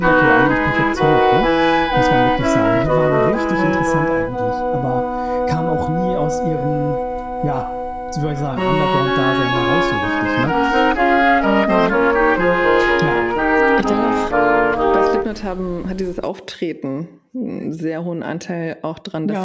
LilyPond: <<
  \new Staff \with { instrumentName = "flute" } { \time 4/4 \tempo 4 = 126 b'2 fis''4 gis''4 | fis''4 e''4 dis''4 gis''4~ | gis''4 fis''2.~ | fis''1~ |
fis''2 ais''4 gis''4~ | gis''2 fis''4 f''4 | dis''4 cis''4 c''4 ais'4~ | ais'4 gis'4 ais'4 g'4 | }
  \new Staff \with { instrumentName = "oboe" } { \time 4/4 fis'4 gis'4 b'2~ | b'4. ais'8 b'2~ | b'1~ | b'1~ |
b'2 cis''2~ | cis''4. c''8 ais'4 gis'4 | ais'8 c''8 f'8 g'8 gis'2 | g'4 dis'4 f'4 dis'4 | }
  \new Staff \with { instrumentName = "clarinet" } { \time 4/4 dis'4. e'8 fis'4 e'4 | dis'4 e'4 fis'4 e'4~ | e'4 dis'2.~ | dis'1~ |
dis'2 fis'2 | f'4 dis'4 cis'8 dis'8 f'8 cis'8~ | cis'8 c'8 cis'8 dis'8 f'2 | dis'8 cis'8 c'4 ais2 | }
  \new Staff \with { instrumentName = "bassoon" } { \time 4/4 b8 ais8 gis4 dis4 e4 | b4 cis'4 b8 a8 gis8 fis8 | e4 b2.~ | b1~ |
b2 fis4 cis'4 | cis4 gis4 ais8 c'8 cis'4 | g8 a8 ais4 f8 dis8 cis8 ais,8 | dis4 gis,4 d4 dis4 | }
>>